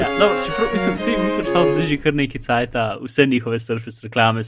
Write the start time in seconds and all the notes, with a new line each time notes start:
0.00 C#4 G#4 C#5 F5
0.26 C4
0.47 A#3 A#4 F#5
0.72 F#3 F5
0.96 G#3 D#4 C5 D#5
1.42 C#3 F4 G#4 C#5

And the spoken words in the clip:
ja, dobro, čeprav mislim, vse Microsoft zdaj že kar nekaj cajta, vse njihove Surface reklame